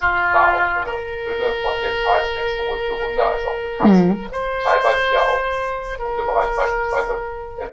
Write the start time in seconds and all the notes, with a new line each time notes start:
0.00 F4
0.86 A#4
4.32 C5
5.98 A#4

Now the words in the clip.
gibt da auch eine Fülle von Dental-Snacks sowohl für Hunde als auch für Katzen mhm. und teilweise ja auch im Hundebereich beispielsweise äh,